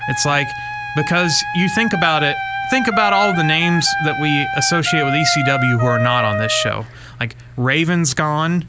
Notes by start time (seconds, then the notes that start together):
0.00 G#5
1.93 G5
2.90 F5
3.33 G5
3.59 G#5
3.84 G5
4.85 F5
5.78 D#5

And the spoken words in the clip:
It's like, because you think about it, think about all the names that we associate with ECW who are not on this show. Like, Raven's gone.